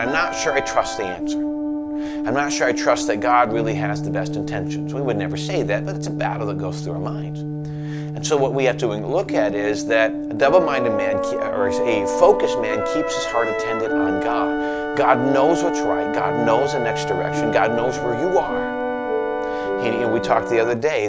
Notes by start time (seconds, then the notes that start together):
0.00 C#4 E4 A4 G5
1.16 D4 F#5
3.47 D3
9.26 D4
10.39 A#3 C#4 C#5
11.55 B3 D4 B4
12.68 C#4 E4 E5
13.30 A4
13.84 D4 F#5
16.17 D3
17.33 D4
17.92 C#4
18.48 B3 B4
19.05 A3
19.64 G3
20.21 F#3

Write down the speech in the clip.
I'm not sure I trust the answer. I'm not sure I trust that God really has the best intentions. We would never say that, but it's a battle that goes through our minds. And so, what we have to look at is that a double minded man or a focused man keeps his heart attended on God. God knows what's right, God knows the next direction, God knows where you are. He, you know, we talked the other day,